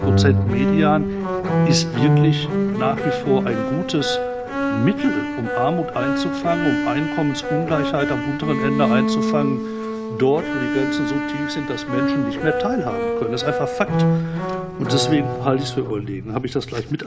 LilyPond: \new Staff \with { instrumentName = "double bass" } { \time 4/4 \tempo 4 = 121 g,4 g4. fis8 e4 | d4 g8 a8 b8 g8 c'4 | b4 cis'4 d'4 b4 | cis'4 d'2 b8 cis'8 |
d'4 a2.~ | a4 d'2. | cis'4 b4 ais4 b4 | e4 fis4 b,2 | }